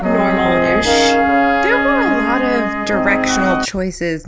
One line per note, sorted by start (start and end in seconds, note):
0.00 0.41 F#3
0.00 0.84 C4
0.00 3.26 G#4
0.00 0.84 D#5
0.43 0.83 F3
0.83 1.23 D#3
0.83 2.87 C#4
0.83 1.66 F5
1.26 2.06 C#3
1.68 3.65 D#5
2.06 2.86 G#3
2.86 3.65 G#2
2.86 3.65 C4
3.26 3.65 F#4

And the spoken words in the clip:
normal-ish There were a lot of directional choices